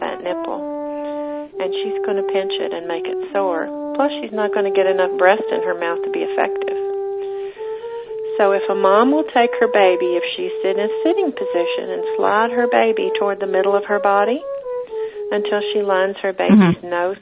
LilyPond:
\new Staff \with { instrumentName = "horn" } { \time 4/4 \tempo 4 = 119 fis'8 e'8 d'2 g'4~ | g'4. fis'4 d'4.~ | d'8 g'2 a'4 g'8~ | g'2. a'8 ais'8 |
a'2~ a'8 b'4.~ | b'8 a'2 b'4 a'8~ | a'8 b'4 a'4 gis'4 cis''8 | b'8 cis''8 b'8 a'8 gis'2 | }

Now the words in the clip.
that nipple and she's going to pinch it and make it sore. Plus, she's not going to get enough breast in her mouth to be effective. So, if a mom will take her baby, if she's in a sitting position, and slide her baby toward the middle of her body until she lines her baby's mm-hmm. nose